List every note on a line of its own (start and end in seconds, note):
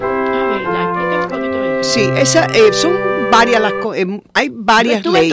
0.00 0.64 C4
0.00 0.61 E4
0.00 0.61 G4
0.00 0.94 C5
0.64 1.29 F3
0.64 1.29 F4
0.64 0.96 A4
0.94 1.27 B4
0.94 1.26 D5
1.27 1.93 C4
1.27 3.85 G4
1.27 2.56 C5
1.27 2.56 E5
1.96 2.59 C3
2.56 3.85 G3
2.56 3.85 B4
2.56 3.85 D5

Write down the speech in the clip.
Ah, verdad. Explícame un poquito eso. Sí, esa, eh, son varias las eh, hay varias leyes.